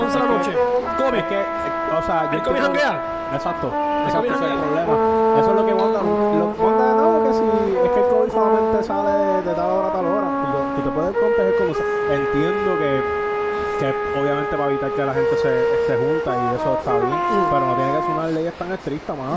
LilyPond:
\new Staff \with { instrumentName = "trombone" } { \time 4/4 \tempo 4 = 105 cis'4 b8 e'2~ e'8~ | e'2~ e'8 d'4 cis'8~ | cis'8 a2 gis4 a8~ | a4. b4 a4 d'8~ |
d'8 dis'4 cis'2 ais'8~ | ais'8 gis'2.~ gis'8~ | gis'2~ gis'8 ais'4.~ | ais'8 fis'8 dis'8 gis'16 fis'16 f'2 | }